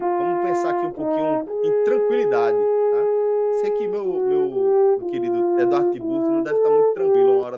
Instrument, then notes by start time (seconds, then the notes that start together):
horn
0.00 F4
0.97 D#4
1.46 G#4
4.04 F#4
4.51 G4
5.00 F4
5.99 E4
6.47 A4
6.95 G4